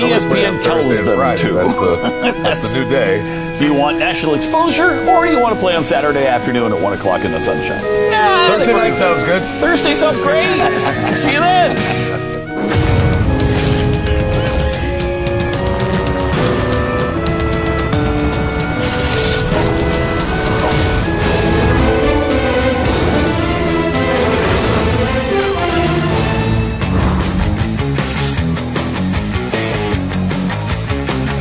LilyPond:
<<
  \new Staff \with { instrumentName = "trumpet" } { \time 4/4 \tempo 4 = 77 b'4 e''4 fis''4 gis''4~ | gis''2 fis''8 e''8 fis''4~ | fis''4 gis''4 dis''4 f''4 | fis''4 cis''4 dis''2 |
fis''4 gis''2. | ais''4 d''4 e''4 fis''4~ | fis''4 e''4 fis''4 gis''4 | fis''2 e''2 | }
  \new Staff \with { instrumentName = "horn" } { \time 4/4 gis'8 a'8 b'2.~ | b'2 ais'4 b'4~ | b'4 fis'4 b'8 ais'8 gis'4 | ais'4. gis'8 fis'2 |
ais'4 gis'4 c''4 cis''4~ | cis''4 b'4 a'2 | b'2 a'4 gis'4 | cis''4 b'8 a'8 gis'2 | }
  \new Staff \with { instrumentName = "viola" } { \time 4/4 e'2~ e'8 dis'8 e'4~ | e'4. dis'8 e'4 dis'4~ | dis'2 gis'8 fis'8 f'8 dis'8 | cis'4 fis'4 ais2 |
dis'2. f'4 | fis'2 e'4 d'4~ | d'4 e'4 dis'4 e'4~ | e'4 dis'4 b2 | }
  \new Staff \with { instrumentName = "tuba" } { \time 4/4 e8 fis8 gis8 e8 b4 e4~ | e4 e'8 dis'8 cis'4 b4~ | b4. ais8 gis4 cis'8 b8 | ais8 gis8 fis4 dis2 |
dis'8 cis'8 c'4 gis4 cis'4 | fis4 b4 cis'4 d'8 cis'8 | b8 a8 gis4 fis4 e4 | a4 b4 e2 | }
>>